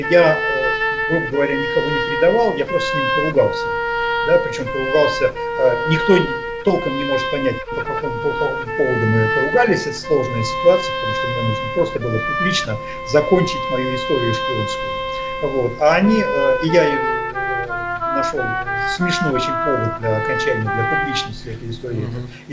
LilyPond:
\new Staff \with { instrumentName = "oboe" } { \time 4/4 \tempo 4 = 90 a'2 ais'2 | c''4 ais'2 c''4 | ais'2 c''4. ais'16 a'16 | ais'4 a'2 c''4~ |
c''2 d''4 c''4~ | c''1 | b'4 a'4 g'8 f'8 e'8 fis'8 | g'8 f'8 e'4 a'4 g'4 | }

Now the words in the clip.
я, грубо говоря, никого не предавал, я просто с ними поругался. Да, причем поругался, никто толком не может понять, по какому, по какому поводу мы поругались. Это сложная ситуация, потому что мне нужно просто было публично закончить мою историю шпионскую. Вот. А они, э, и я э, нашел смешной очень повод для окончания, для публичности этой истории. Mm-hmm.